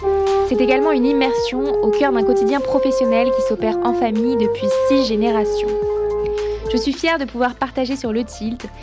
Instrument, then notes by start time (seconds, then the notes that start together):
horn
0.02 G4
0.50 G#4
1.00 A#4
1.53 G#4
2.04 G4
2.57 C5
3.57 F4
4.09 A#4
4.58 C5
5.07 G#4
6.61 A4